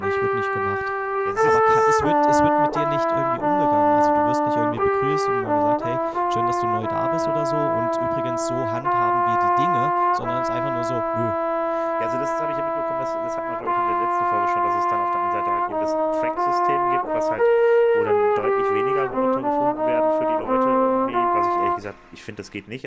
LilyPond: \new Staff \with { instrumentName = "trombone" } { \time 4/4 \tempo 4 = 88 g'2 a'4 d'4 | e'4 d'2 g'4 | d'8 e'8 f'4 e'2~ | e'4 f'2 e'4~ |
e'1 | f'2. dis'4 | f'4 dis'8 ais'4 gis'8 g'4 | c'8 d'8 dis'4 c'4 f'4 | }